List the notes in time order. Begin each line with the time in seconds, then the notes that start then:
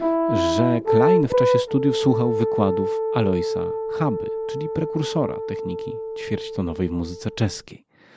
0.00 E4
0.84 A4
1.30 B4
1.68 A4